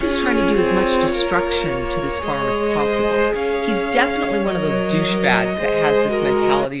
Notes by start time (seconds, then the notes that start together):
0.00 C#4 F4 G#4 C#5
0.56 C4
1.11 A#3 A#4
1.69 C#5
2.19 G#3 G#4 D#5
2.78 C5
3.34 C#4 C#5 F5
4.44 F#3 A#4 D#5
5.57 G#3 G#4 C5
6.08 F#4 A#4